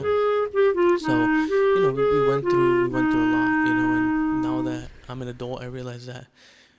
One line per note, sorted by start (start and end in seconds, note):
0.00 0.48 G#4
0.53 0.74 G4
0.74 0.97 F4
1.00 1.48 D#4
1.48 1.93 G4
1.93 2.41 G#4
2.42 2.90 F4
2.90 4.80 D#4